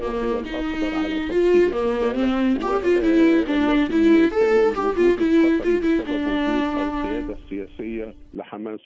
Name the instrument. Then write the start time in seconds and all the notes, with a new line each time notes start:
viola
0.00 A#3
0.45 D#4
1.31 F4
1.72 A#3
2.14 C4
2.61 G4
2.83 F4
3.01 E4
3.46 D4
3.90 E4
4.31 A4
4.75 G4
4.96 F4
5.18 E4
5.63 F4
5.82 E4
6.05 D4